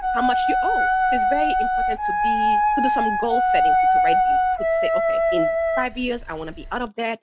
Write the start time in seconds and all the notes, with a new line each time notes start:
0.00 F#5
1.96 G#5
3.26 F#5
4.57 E5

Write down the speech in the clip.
how much you owe. So it's very important to be to do some goal setting to to write to say, okay, in five years I want to be out of debt.